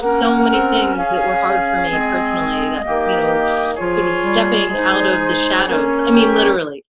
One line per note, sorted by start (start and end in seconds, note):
0.00 0.47 A#3
0.00 1.88 C#4
0.00 0.98 A#4
0.00 0.94 F#5
0.51 0.96 C4
0.96 1.90 C#4
0.96 2.85 G#4
0.96 1.89 F5
1.88 2.85 G#3
1.88 2.82 C4
1.88 3.75 D#5
2.83 3.79 D#3
2.83 3.77 A#3
2.83 3.74 G4
3.74 4.23 F3
3.74 4.71 F4
3.74 6.09 G#4
3.74 4.69 C#5
4.23 4.68 G3
4.68 5.62 G#3
4.68 5.66 D#4
4.68 5.66 C5
5.66 6.56 A#3
5.66 6.56 C#4
5.66 6.56 C#5
6.11 6.56 G4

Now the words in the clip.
so many things that were hard for me personally that you know sort of stepping out of the shadows i mean literally